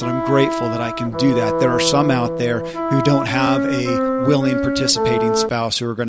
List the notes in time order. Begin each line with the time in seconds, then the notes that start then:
0.00 E4
1.11 E3
2.73 E4
3.28 C#4
3.84 C4
4.38 C#4
4.94 A3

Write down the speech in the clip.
And I'm grateful that I can do that. There are some out there who don't have a willing participating spouse who are going